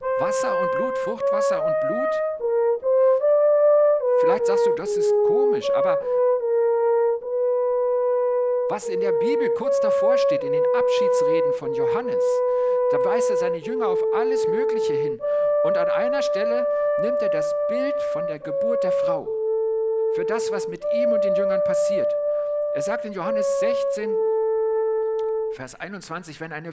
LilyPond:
\new Staff \with { instrumentName = "horn" } { \time 4/4 \tempo 4 = 75 c''4. cis''8 dis''4 ais'8 c''8 | d''4 b'8 ais'8 gis'4 cis''8 b'8 | ais'4 b'2 ais'4 | cis''4 b'4. ais'8 b'4~ |
b'4 a'2 d''4~ | d''2. cis''4 | a'2 d''2~ | d''4 cis''4 a'2 | }